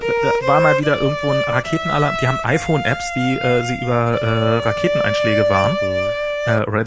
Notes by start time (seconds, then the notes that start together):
0.00 A#4
0.40 C5
0.82 D5
1.64 E5
2.48 F5
4.12 D5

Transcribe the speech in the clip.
da war mal wieder irgendwo ein Raketenalarm. Die haben iPhone-Apps, die äh, sie über äh, Raketeneinschläge waren. Mhm. Äh, Red